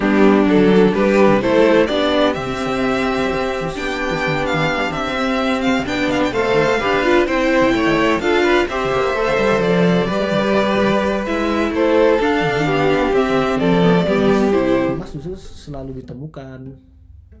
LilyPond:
<<
  \new Staff \with { instrumentName = "violin" } { \time 4/4 \tempo 4 = 128 g'4 a'4 b'4 c''4 | d''4 e''2. | g''4. f''4 e''4. | f''8 g''8 f''16 g''16 f''2 g''8~ |
g''4. f''4 e''4.~ | e''8 d''2.~ d''8 | e''4 c''4 f''2 | e''4 d''2 c''4 | }
  \new Staff \with { instrumentName = "violin" } { \time 4/4 d'2 g'4 a'4 | g'1~ | g'1~ | g'4. c''4 b'4 c''8~ |
c''8 cis''4 a'8 b'8 c''4.~ | c''4. b'2~ b'8~ | b'4 a'2 g'4~ | g'4 a'4 g'2 | }
  \new Staff \with { instrumentName = "viola" } { \time 4/4 b4 d'2 e'4 | d'4 c'2. | d'2. c'4~ | c'8 d'4 a'4 g'8 f'8 e'8~ |
e'4. f'4 g'4 a'8~ | a'4. g'2~ g'8 | e'2 d'2 | c'4. b16 a16 b4 e'4 | }
  \new Staff \with { instrumentName = "cello" } { \time 4/4 g4 fis4 g4 a4 | b4 c'2. | b2~ b8 c'4.~ | c'8 b4 a4 d'4 c'8~ |
c'8 a4 d'4 c'8 ais8 a8 | g8 f4 g2~ g8 | gis4 a4 d'4 b4 | c'4 f4 g4 c4 | }
>>